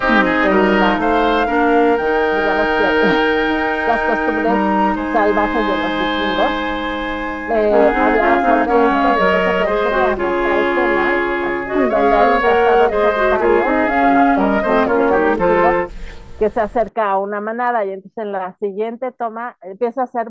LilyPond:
<<
  \new Staff \with { instrumentName = "flute" } { \time 4/4 \tempo 4 = 121 dis''2 f''2 | g''1~ | g''4 ais''4 gis''2~ | gis''2.~ gis''8 fis''8~ |
fis''8 f''4 fis''8 f''8 dis''4.~ | dis''8 cis''2. dis''8 | f''4 fis''4 dis''4 cis''8 dis''8 | f''4 dis''4 cis''4 c''4 | }
  \new Staff \with { instrumentName = "oboe" } { \time 4/4 g'8 gis'8 ais'4 c''4 ais'4~ | ais'1~ | ais'2 c''2~ | c''2.~ c''8 gis'8~ |
gis'4. cis''2 c''8~ | c''8 gis'2.~ gis'8 | cis''2 c''4 gis'4~ | gis'4 ais'8 c''8 f'8 g'8 a'4 | }
  \new Staff \with { instrumentName = "clarinet" } { \time 4/4 dis'2. d'4 | dis'1~ | dis'1~ | dis'2.~ dis'8 cis'8 |
dis'8 f'8 dis'8 cis'4 ais'4 gis'8 | fis'8 f'2. fis'8 | gis'4 ais'4 gis'8 fis'8 f'8 dis'8 | cis'4. c'8 cis'8 dis'8 f'4 | }
  \new Staff \with { instrumentName = "bassoon" } { \time 4/4 c'4 g4 a4 ais4 | dis2. dis'4~ | dis'4 g4 gis2~ | gis2.~ gis8 ais8 |
c'8 cis'8 c'8 ais8 gis8 fis4 gis8~ | gis8 cis2.~ cis8 | cis'8 c'8 ais4 gis4 ais8 c'8 | cis'4 g8 a8 ais4 f4 | }
>>